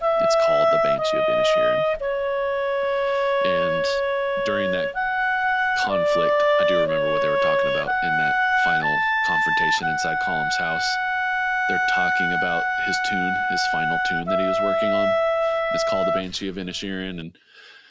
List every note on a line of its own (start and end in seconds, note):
0.00 0.97 E5
0.97 1.96 D#5
1.99 4.94 C#5
4.94 5.89 F#5
5.89 6.86 D5
6.86 7.85 C#5
7.85 8.81 F#5
8.81 9.80 A5
9.80 14.23 F#5
14.25 16.22 E5